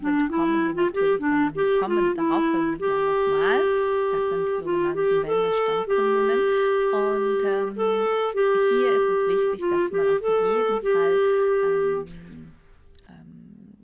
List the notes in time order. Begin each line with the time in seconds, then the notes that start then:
0.00 D4
0.29 E4
0.74 F4
0.93 G4
1.19 D4
1.54 G4
1.86 F4
2.15 E4
2.79 G4
4.64 F4
4.94 G4
5.25 A4
5.87 G4
7.75 A4
8.34 G4
9.58 F4
9.90 G4
10.20 A4
10.82 G4